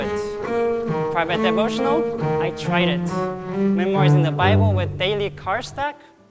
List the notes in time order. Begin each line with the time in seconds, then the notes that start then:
0.00 G#3
0.46 A#3
0.88 D#3
1.33 A3
1.76 A#3
2.21 D#3
2.65 F3
3.09 F#3
3.52 G3
3.95 D3
4.39 G2